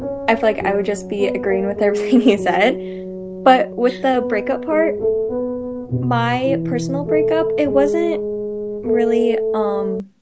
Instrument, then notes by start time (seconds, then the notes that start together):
tuba
0.00 C#4
0.60 F#3
1.18 B3
1.48 A#3
1.75 G#3
2.36 F#3
4.13 B3
4.69 G#3
5.00 A3
5.29 B3
5.90 B2
6.44 E3
7.06 A3
7.65 G#3
8.85 A3